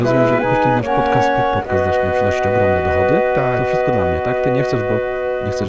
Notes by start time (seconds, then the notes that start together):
0.00 G#3 E4 B4 E5
0.39 D#4 G#5
0.81 A#3 C#4 C#5 F#5
1.63 B3 F#4 B4 D#5